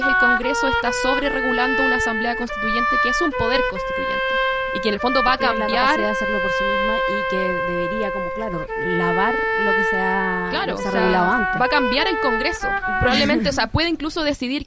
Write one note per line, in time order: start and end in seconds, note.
0.00 0.40 F#4
0.42 0.83 A#4
0.83 1.22 B4
1.22 2.47 A4
2.48 3.31 D5
3.31 3.73 B4
3.74 4.98 C5
4.98 5.38 D5
5.38 8.67 C5
8.67 10.74 A4
10.78 11.19 B4
11.19 11.61 F#4
11.61 11.97 B4
11.97 12.59 A4
12.60 12.81 G4
12.81 13.22 F#4